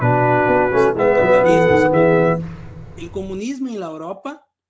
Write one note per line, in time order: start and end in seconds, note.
0.00 0.47 B2
0.00 0.71 D4
0.00 0.95 F#4
0.00 0.94 B4
0.47 0.70 B3
0.71 0.94 A3
0.71 0.94 C#4
0.94 1.18 G#3
0.94 2.39 B3
0.94 1.45 B4
0.94 1.44 E5
1.21 1.43 F#3
1.43 1.67 E3
1.43 1.91 A4
1.43 1.91 F#5
1.69 1.92 D#3
1.91 2.39 E3
1.91 2.38 G#4
1.91 2.40 E5